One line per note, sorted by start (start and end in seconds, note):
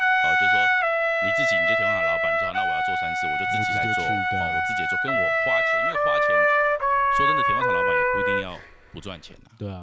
0.00 0.82 F#5
0.82 2.51 E5
2.54 5.07 F#5
5.07 5.92 E5
5.94 6.78 D5
6.80 7.60 C#5
7.60 8.45 B4